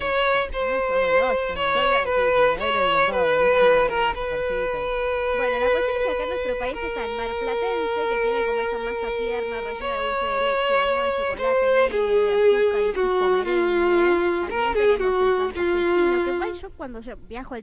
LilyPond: \new Staff \with { instrumentName = "violin" } { \time 4/4 \tempo 4 = 116 cis''4 c''2 cis''4 | b'4 cis''4 b'4. ais'8 | b'1~ | b'4 ais'2.~ |
ais'2. cis''4~ | cis''2 c''4 gis'4~ | gis'4 fis'4 f'2 | ais'8 gis'8 fis'4 f'2 | }